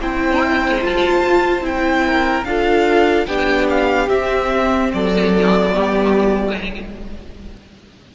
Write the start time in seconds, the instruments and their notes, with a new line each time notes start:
0.00 cello C4, viola E4, violin C5 G5
0.81 cello F4, viola F4, violin A5
1.61 cello C4, viola E4, violin G5
2.06 violin A#4
2.44 cello D4, viola F4, violin A4 F5
3.26 cello B3, viola D4, violin G4 G5
3.69 violin F5
4.09 viola C4, cello C4, violin E5
4.93 cello F#3, violin A4 D5
5.72 cello G3, viola B3, violin G4